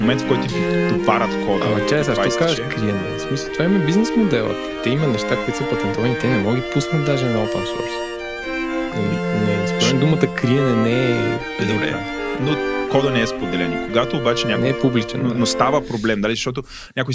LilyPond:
<<
  \new Staff \with { instrumentName = "violin" } { \time 4/4 \tempo 4 = 121 gis'8 ais'8 c''4 ais'4 c''4 | d''4 dis''2 ais'4~ | ais'4 dis''4 f''2 | g''4 f''2 ais''4~ |
ais''8 g''4 f''2~ f''8~ | f''4 e''4 f''4 g''4 | f''4 g''4 dis''4 f''4 | d''2. c''4 | }
  \new Staff \with { instrumentName = "violin" } { \time 4/4 dis'4 gis'4 ais'4 gis'8 g'8 | f'4 g'2.~ | g'2 c''4 ais'4~ | ais'8 c''8 d''2.~ |
d''4 c''2.~ | c''2 ais'2~ | ais'8 gis'8 g'2 f'4~ | f'1 | }
  \new Staff \with { instrumentName = "viola" } { \time 4/4 c'4 f'4. dis'4. | ais2. dis'4~ | dis'2. d'4 | dis'4 f'2.~ |
f'4 e'4 a'2~ | a'4 g'4 f'4 dis'4 | d'2 c'2 | ais2. c'4 | }
  \new Staff \with { instrumentName = "cello" } { \time 4/4 gis8 g8 f4 g4 gis4 | ais4 dis2 dis'4~ | dis'8 cis'8 c'8 ais8 gis4 ais4 | dis4 ais2.~ |
ais4 c'4 f2~ | f4 c'4 d'4 dis'4 | ais4 b4 c'4 a4 | ais2. a4 | }
>>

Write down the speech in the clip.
момента, в който ти добарат кода. Ама тя, защо кажеш криене? В смисъл, това има бизнес моделът. Те има неща, които са патентовани, те не могат ги пуснат даже на open source. Нали, не, според думата криене не е. Не е Добре, е но кода не е споделен. И когато обаче някой... Не е публичен. Но, да. но става проблем, дали, защото някой